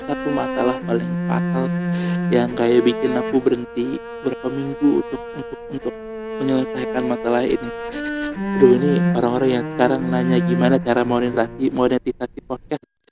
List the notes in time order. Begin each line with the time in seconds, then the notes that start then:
0.00 C4
0.81 F3
2.51 A3
3.35 A#3
5.80 A3
7.52 A#3
7.92 D4
8.35 G3
8.76 F3
9.18 D#3
9.99 F3
10.83 A#2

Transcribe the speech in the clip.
satu masalah paling fatal yang kayak bikin aku berhenti berapa minggu untuk untuk untuk menyelesaikan masalah ini. Aduh ini orang-orang yang sekarang nanya gimana cara monetisasi monetisasi podcast